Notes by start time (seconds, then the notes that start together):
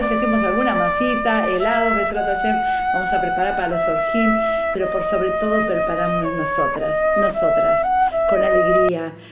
0.00 D5
1.59 E5
2.13 F#5
3.70 E5
4.79 D#5
6.23 C#5
6.78 D#5
7.33 E5
7.83 F#5
8.11 E5
8.36 D#5